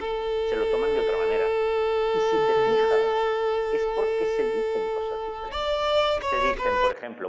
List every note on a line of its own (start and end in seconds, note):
0.00 5.51 A4
5.51 6.20 D5
6.21 6.56 C#5
6.58 6.92 B4